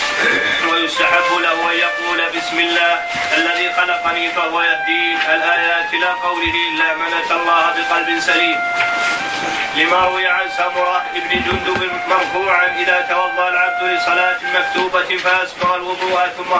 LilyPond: \new Staff \with { instrumentName = "trumpet" } { \time 4/4 \tempo 4 = 129 d''2 c''4 d''4~ | d''4 f''2.~ | f''4.~ f''16 g''2~ g''16~ | g''16 gis''8 ais''2. g''16~ |
g''4.~ g''16 f''2 g''16~ | g''1~ | g''4. f''8 g''2~ | g''4 f''2 g''4 | }